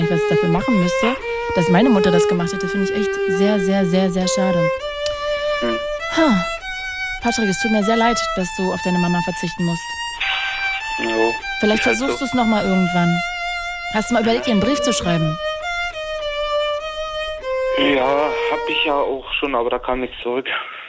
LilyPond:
\new Staff \with { instrumentName = "violin" } { \time 4/4 \tempo 4 = 100 gis'4 c''4 ais'4 gis'4 | g'2. c''4 | d''2 e''4 fis''4 | g''4 e''4 a''2 |
ais''4 g''4 a''4 g''4 | f''1 | d''4 dis''4 f''8 dis''8 d''4 | dis''4 c''4 ais'2 | }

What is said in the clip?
nicht, was es dafür machen müsste. Dass meine Mutter das gemacht hätte, finde ich echt sehr, sehr, sehr, sehr schade. Hm. Ha. Patrick, es tut mir sehr leid, dass du auf deine Mama verzichten musst. Jo. Vielleicht Ist halt versuchst du so. es nochmal irgendwann. Hast du mal überlegt, ihr einen Brief zu schreiben? Ja, hab ich ja auch schon, aber da kam nichts zurück.